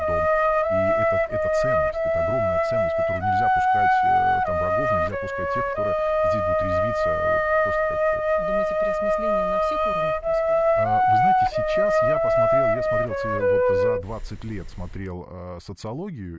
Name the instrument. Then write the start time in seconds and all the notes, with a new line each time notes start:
flute
0.00 D#5
0.63 E5
1.28 D#5
1.92 E5
3.20 F#5
4.44 D#5
5.11 C#5
5.74 D#5
10.22 E5
10.85 F#5
11.51 D#5
12.13 E5
12.75 D#5
13.07 C#5
13.39 B4